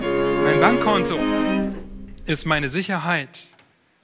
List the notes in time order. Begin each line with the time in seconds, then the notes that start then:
0.00 C#3 G#3 F4 C#5
0.84 A#3
1.11 G#3 C4 D#4 D#5
1.45 G3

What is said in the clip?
mein Bankkonto ist meine Sicherheit,